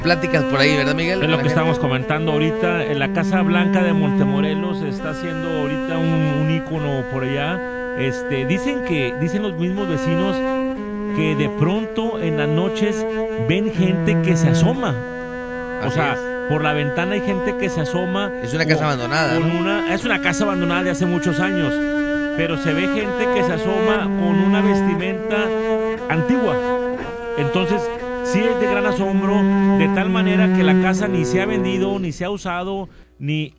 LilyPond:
\new Staff \with { instrumentName = "cello" } { \time 4/4 \tempo 4 = 60 c'4 b4 a4 g4~ | g4 c'4.~ c'16 b4~ b16~ | b4.~ b16 c'4 gis4 a16~ | a4.~ a16 e4 b4~ b16~ |
b2. e'4 | cis'4 d'4. cis'8 b8 a8 | g4 a4 b4 ais4 | b4 g4 fis4 b,4 | }